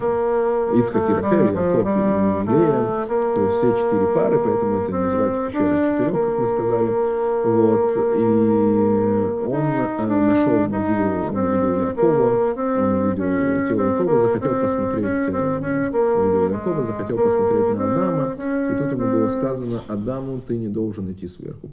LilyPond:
\new Staff \with { instrumentName = "bassoon" } { \time 4/4 \tempo 4 = 98 ais4. a8 g8 f8 g4 | a4 ais2. | c'4 d'4 ais2~ | ais2.~ ais8 dis'8~ |
dis'8 d'4 dis'4 c'4 ais8~ | ais8 c'4 cis'4 c'8 ais8 c'8~ | c'8 cis'8 c'8 cis'8 ais4 gis4 | ais4 c'4 cis'4 c'4 | }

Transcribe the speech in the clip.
Ицхак и Рахель, Яков и Лея, то есть все четыре пары, поэтому это и называется пещера четырех, как мы сказали. Вот, и он э, нашел могилу, он увидел Якова, он увидел тело Якова, захотел посмотреть, э, увидел Якова, захотел посмотреть на Адама, и тут ему было сказано, Адаму ты не должен идти сверху.